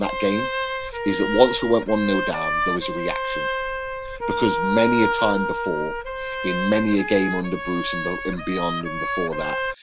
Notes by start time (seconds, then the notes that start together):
0.01 C5
0.92 A#4
1.87 C5
2.32 D5
2.80 C5
4.20 A#4
6.04 C5
6.97 G#4
7.43 C#5
8.37 D#5
8.84 C#5
9.31 C5